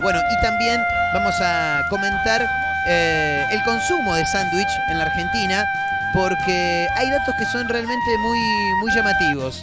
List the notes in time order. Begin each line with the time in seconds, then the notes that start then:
0.00 F5
1.93 G5
7.86 A#5
8.86 G5